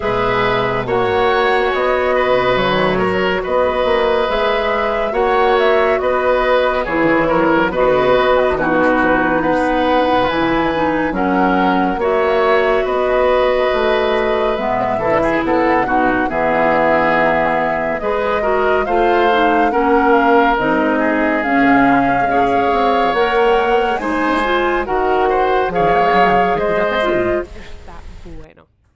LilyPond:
<<
  \new Staff \with { instrumentName = "flute" } { \time 4/4 \tempo 4 = 70 e''4 fis''4 dis''4 cis''4 | dis''4 e''4 fis''8 e''8 dis''4 | cis''4 dis''4 b'4 fis''4 | gis''4 fis''4 e''4 dis''4~ |
dis''4 e''4 fis''4 e''4~ | e''4 dis''4 f''4 fis''8 f''8 | dis''4 f''2 fis''4 | gis''4 fis''4 f''4 dis''4 | }
  \new Staff \with { instrumentName = "oboe" } { \time 4/4 b'4 cis''4. b'4 ais'8 | b'2 cis''4 b'4 | gis'8 ais'8 b'4 fis'4 b'4~ | b'4 ais'4 cis''4 b'4~ |
b'4. a'16 gis'16 a'8 fis'8 gis'4~ | gis'4 b'8 ais'8 c''4 ais'4~ | ais'8 gis'4. cis''2 | c''4 ais'8 c''8 cis''4 c''4 | }
  \new Staff \with { instrumentName = "clarinet" } { \time 4/4 gis'4 fis'2.~ | fis'4 gis'4 fis'2 | e'4 fis'4 dis'2 | e'8 dis'8 cis'4 fis'2~ |
fis'4 b8 e'4 dis'8 b4~ | b4 gis'8 fis'8 f'8 dis'8 cis'4 | dis'4 cis'4 gis'4 ais'4 | dis'8 f'8 fis'4 gis'4. f'8 | }
  \new Staff \with { instrumentName = "bassoon" } { \time 4/4 gis4 ais4 b4 fis4 | b8 ais8 gis4 ais4 b4 | e4 b4 b,4 b4 | e4 fis4 ais4 b4 |
a4 gis8 e8 b8 b,8 e4~ | e4 gis4 a4 ais4 | c'4 cis'4. c'8 ais4 | gis4 dis4 f8 fis8 gis4 | }
>>